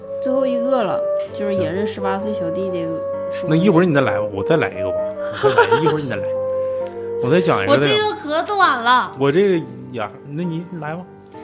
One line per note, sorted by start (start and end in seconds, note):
0.00 0.85 C#5
0.85 1.29 D5
1.29 1.72 C#5
1.73 1.95 A4
1.97 2.15 B4
2.15 3.88 C#5
3.89 4.32 C5
4.32 4.72 A#4
4.72 5.15 D#5
5.15 5.37 D5
5.41 5.60 C5
5.60 6.03 A#4
6.06 6.92 C5
6.92 7.79 A#4